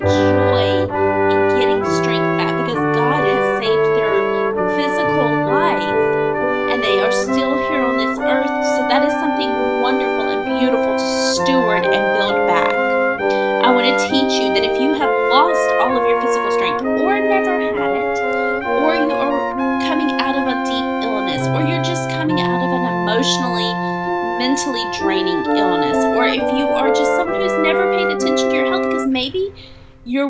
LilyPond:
<<
  \new Staff \with { instrumentName = "trumpet" } { \time 4/4 \tempo 4 = 66 g'4 b'4 cis''4 d''4 | cis''4 d''4 b'4 d''4 | e''4 fis''4 g''2~ | g''8 a''8 g''8 f''4 g''8 f''8 g''8~ |
g''8 f''8 dis''8 cis''4 dis''4 f''8~ | f''8 g''8 gis''16 ais''16 gis''4 g''4.~ | g''8 a''2.~ a''8~ | a''4 g''8 f''8 e''8 f''8 e''4 | }
  \new Staff \with { instrumentName = "horn" } { \time 4/4 d'4 g'2 a'8 b'8 | a'2 g'2~ | g'4 d''4~ d''16 g'4~ g'16 c''8~ | c''2~ c''8 b'4 g'8~ |
g'8 c''4 ais'4 gis'4.~ | gis'8 cis''4 c''2~ c''8~ | c''1 | f''8 e''8 d''8 c''8 b'4 c''4 | }
  \new Staff \with { instrumentName = "trombone" } { \time 4/4 b4 d'4 e'4 fis'4 | e'4 d'2~ d'8 b8 | c'4 d'2~ d'8 e'8~ | e'8 f'8 dis'8 d'8 c'8 d'4 dis'8~ |
dis'8 f'2 dis'4 cis'8 | c'8 f'2. e'8~ | e'8 f'2. g'8 | a'4 d'4 g'2 | }
  \new Staff \with { instrumentName = "tuba" } { \time 4/4 g,4 g4 e4 d8 g8 | a8 g8 fis8 d8 g8 a8 b8 g8 | c'2~ c'8 b4 c'8~ | c'8 f8 g8 gis4 g4 c'8 |
ais8 a4 ais4 c'4 cis'8~ | cis'8 ais4 c'2 c8~ | c8 f2 f'4 e'8 | d'8 c'8 b8 a8 g4 c'4 | }
>>